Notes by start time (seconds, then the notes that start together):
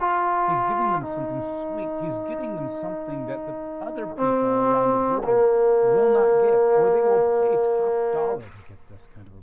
0.00 F4
1.01 D#4
4.17 C4
5.23 A#3